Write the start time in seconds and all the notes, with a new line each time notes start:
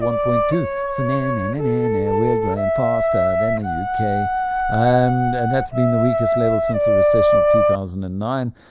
0.00 D5
0.51 C#5
1.57 A4
2.55 E5
3.61 F#5
5.71 E5
6.73 D5